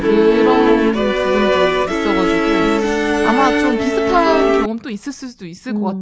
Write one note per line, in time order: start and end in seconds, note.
0.00 0.93 A3
0.00 0.94 C#4
0.00 0.94 E4
0.00 0.94 A4
0.93 1.87 B3
0.93 1.88 F#4
0.93 1.88 B4
0.93 1.87 D5
1.87 2.83 C#4
1.87 2.82 E4
1.87 4.22 A4
1.87 2.80 E5
2.82 3.75 D4
2.82 3.73 D4
2.82 3.75 F#5
3.73 4.66 A3
3.73 4.66 C#4
3.73 4.66 E5
4.23 4.66 G4